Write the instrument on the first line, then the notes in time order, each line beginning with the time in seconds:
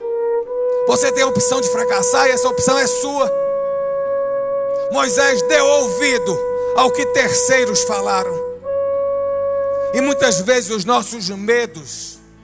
horn
0.00 A#4
0.46 B4
3.15 C#5
4.99 B4
8.62 C#5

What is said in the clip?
Você tem a opção de fracassar e essa opção é sua. Moisés deu ouvido ao que terceiros falaram. E muitas vezes os nossos medos